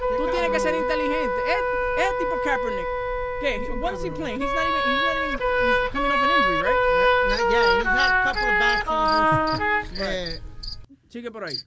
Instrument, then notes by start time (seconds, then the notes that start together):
oboe
0.00 B4
4.39 C#5
5.39 B4
5.94 C#5
6.64 B4
7.37 A#4
7.84 F#4
8.35 G#4
8.86 D#4
9.58 G#4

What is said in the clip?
tú tienes que ser ¿eh? inteligente. Es, es tipo Kaepernick. Is he playing? He's not even, he's not even, he's coming off an injury, right? Yeah, not yeah, and he's had a couple of bad seasons. Eh, Sigue por ahí.